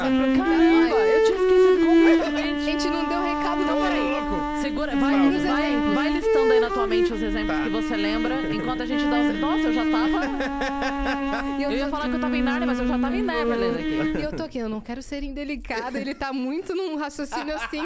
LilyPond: \new Staff \with { instrumentName = "viola" } { \time 4/4 \tempo 4 = 135 c'4 e'4 a'4 fis'4 | e'4 d'2.~ | d'2. cis'4 | d'2 a'4 g'8 f'8 |
dis'1 | d'4 dis'2 cis'4~ | cis'2. b4~ | b2 ais4 dis'4 | }